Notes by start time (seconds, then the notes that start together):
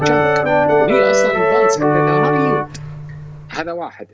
0.00 D4 A4 D5 F#5
0.20 C#4
0.43 B3 D4 G5
0.68 A3 F#5
0.89 G3 B4 E5
1.33 A3 A4 C#5
1.75 D3 F#4 A4 D5